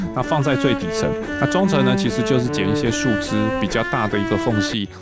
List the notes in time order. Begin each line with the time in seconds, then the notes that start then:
0.00 E4
0.21 D4
0.42 C#4
0.81 A3
1.26 D4
1.63 G3
2.08 A3
2.45 D3
2.89 D4
3.27 C4
3.72 F4
4.11 E4
4.51 D4